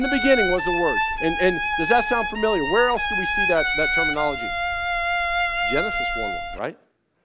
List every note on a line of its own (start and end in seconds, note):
0.00 0.58 F#5
0.58 1.17 A5
1.17 2.34 G#5
2.34 2.94 A#5
2.96 3.55 G#5
3.55 4.15 F#5
4.16 6.56 F5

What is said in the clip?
the beginning was the Word. And, and does that sound familiar? Where else do we see that, that terminology? Genesis 1 1, right?